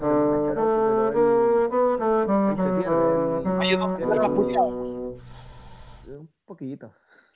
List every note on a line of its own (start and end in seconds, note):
0.00 0.55 D3
0.55 1.12 A3
1.13 1.69 A#3
1.69 1.98 B3
1.98 2.26 A3
2.26 2.55 G3
2.57 2.84 F#3
2.84 3.41 E3
3.44 3.99 F#3
3.99 5.14 B2